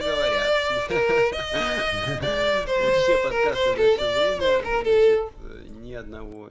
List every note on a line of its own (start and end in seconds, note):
0.00 0.88 D5
0.88 1.32 A#4
1.32 2.20 D#5
2.22 2.66 D5
2.66 3.30 C5
3.30 3.52 A#4
3.54 3.76 C5
3.77 3.97 A4
3.97 4.39 D5
4.39 4.61 C5
4.64 4.84 A#4
4.84 5.28 A4